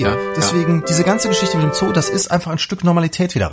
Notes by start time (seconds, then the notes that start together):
0.00 G3 G4 B4 D5
0.81 C4 C5 E5
1.00 B3
1.24 A3 A4
1.38 G3
1.61 F#3 D5
1.81 F3
2.02 G3 G4 B4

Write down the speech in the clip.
Ja, Deswegen, diese ganze Geschichte mit dem Zoo, das ist einfach ein Stück Normalität wieder